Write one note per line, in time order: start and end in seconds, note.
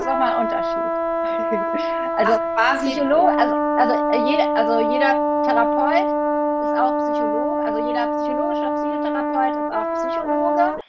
0.00 3.16 E4
3.17 9.73 D4
9.73 10.24 E4
10.24 10.77 D4